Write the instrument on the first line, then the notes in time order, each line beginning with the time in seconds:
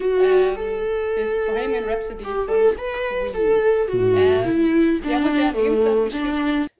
viola
0.00 F#4
0.56 A4
2.24 G4
2.48 A4
2.77 B4
3.33 A4
3.87 F#4
4.44 E4
5.04 D4
5.54 A3
6.12 D4